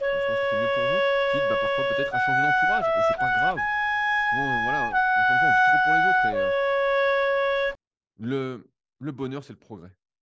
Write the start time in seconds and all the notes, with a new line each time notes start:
0.00 C#5
2.11 F#5
2.80 E5
3.16 F#5
3.55 G#5
4.92 F#5
6.32 C#5